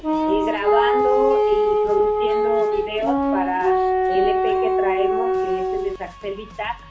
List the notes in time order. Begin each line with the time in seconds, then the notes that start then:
0.00 D#4
0.60 G#4
2.99 C#4
3.57 F#4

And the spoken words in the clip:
eh, grabando y produciendo videos para el EP que traemos, que es el de Saxel